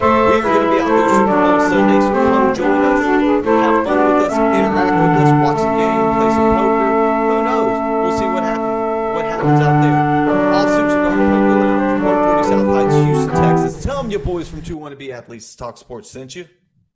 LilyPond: <<
  \new Staff \with { instrumentName = "flute" } { \time 4/4 \tempo 4 = 140 e''2 c''4 d''4 | b'4 c''4 b'4 a'8 b'8 | c''4 d''4 e''4 fis''4~ | fis''4 e''2.~ |
e''1~ | e''2 fis''2 | d''2 b'4. c''8 | d''4 b'4 a'4 g'4 | }
  \new Staff \with { instrumentName = "saxophone" } { \time 4/4 c''4 b'4 a'2 | g'4. fis'8 g'4 fis'8 gis'8 | a'4 fis'4 a'2~ | a'1~ |
a'1~ | a'1~ | a'2 g'2 | a'4. g'4 fis'8 e'4 | }
  \new Staff \with { instrumentName = "clarinet" } { \time 4/4 a'4 e'2 d'4~ | d'4 c'4 d'2 | e'4 d'4 cis'4 d'4~ | d'4 cis'2.~ |
cis'1~ | cis'2 d'2~ | d'1~ | d'2~ d'8 c'8 b4 | }
  \new Staff \with { instrumentName = "double bass" } { \time 4/4 a4 gis4 a8 g8 fis4 | g4 a4 b8 c'8 d'4 | a4 b4 a8 g8 fis8 e8 | d4 a2.~ |
a1~ | a2 d2 | fis2 g2 | fis4 g4 d4 e4 | }
>>